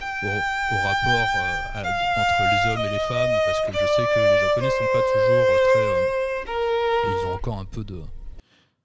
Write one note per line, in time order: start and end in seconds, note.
0.00 1.83 G5
1.83 2.75 F5
2.75 3.68 D#5
3.73 4.60 D5
4.60 6.44 C5
6.46 7.38 A#4